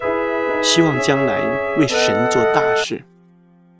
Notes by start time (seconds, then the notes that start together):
0.00 E4 G#4 B4 E5
0.48 D#4
0.93 C#4 C#5
1.88 B3 A4 D#5 F#5
2.37 A3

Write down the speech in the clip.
希望将来为神做大事，